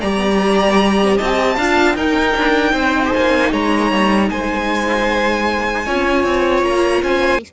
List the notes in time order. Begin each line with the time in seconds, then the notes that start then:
0.00 G3 G4 D5 A#5
1.17 C4 D#5 A5
1.56 D4 F4 F5
1.94 D#4 A#4 G5
2.37 D4
2.72 C4 C5
3.13 A#3 G#5
3.50 G#3 C#5 A#5
3.91 G3
4.29 G#3 C5 G#5
5.85 C#4 F4 C#5
6.24 C4
6.63 A#3 A#5
7.02 C#4 C5 G#5